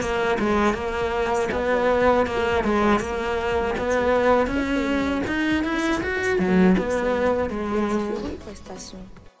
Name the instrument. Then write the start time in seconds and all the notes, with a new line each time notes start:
cello
0.00 A#3
0.39 G#3
0.73 A#3
1.51 B3
2.26 A#3
2.64 G#3
2.99 A#3
3.78 B3
4.47 C#4
5.27 D#4
5.64 E4
6.02 F#4
6.38 F#3
6.77 B3
7.49 G#3